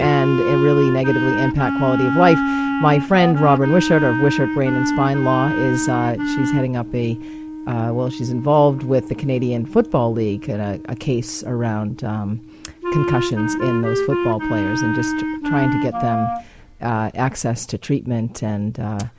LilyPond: \new Staff \with { instrumentName = "clarinet" } { \time 4/4 \tempo 4 = 117 f'2 dis'4 cis'4~ | cis'2 b8 cis'8 dis'4~ | dis'4 d'4 dis'2 | d'4 dis'2.~ |
dis'1~ | dis'1~ | dis'4 f'4 dis'8 f'8 g'8 f'8 | dis'2 d'4 ais4 | }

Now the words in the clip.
and it really negatively impact quality of life. My friend Robin Wishart of Wishart Brain and Spine Law is uh, she's heading up a uh, well, she's involved with the Canadian Football League and a, a case around um, concussions in those football players, and just trying to get them uh, access to treatment and.